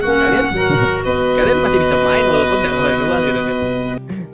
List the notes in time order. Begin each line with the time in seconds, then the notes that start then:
0.00 A#3 C#4 F#4 F#5
0.52 F#3 F#4 A#4
1.04 B3 B4 D#5